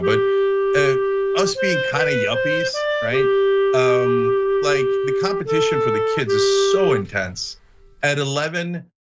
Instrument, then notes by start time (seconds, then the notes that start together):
clarinet
0.00 G4
1.54 C5
1.94 B4
2.31 C5
2.73 D5
3.11 G4
5.45 A4
6.26 G4